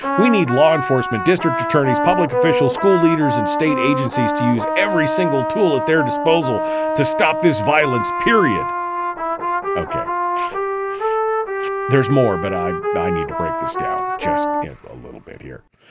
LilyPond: \new Staff \with { instrumentName = "trombone" } { \time 4/4 \tempo 4 = 131 cis'4 fis'2 e'4 | d'4 b4 e'4 d'4 | c'4 d'4 dis'2~ | dis'4 d'4 dis'2~ |
dis'4 f'2. | e'8 f'8 g'8 e'8 f'4 g'4 | a'4 g'2. | gis'4 e'4 fis'4 d'4 | }